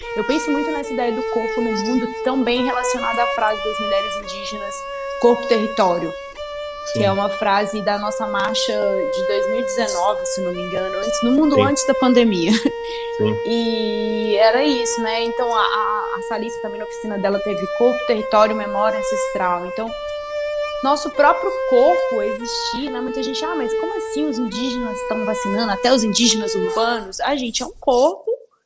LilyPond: \new Staff \with { instrumentName = "violin" } { \time 4/4 \tempo 4 = 71 ais'4 a'2 b'8 cis''8 | d''4 cis''2~ cis''8 d''8~ | d''4. c''2~ c''8~ | c''8 d''4 c''4 ais'4.~ |
ais'1~ | ais'8 d''4 c''2 d''8~ | d''4 c''4. ais'8 a'4~ | a'4 b'2 a'4 | }